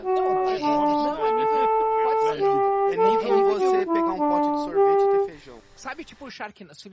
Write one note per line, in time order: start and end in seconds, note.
0.00 0.57 F#4
0.57 1.16 D4
1.17 2.35 A4
2.35 2.93 G4
2.93 3.23 A4
3.25 3.54 G4
3.54 3.84 F#4
3.84 4.13 E4
4.14 4.71 D4
4.71 5.30 G4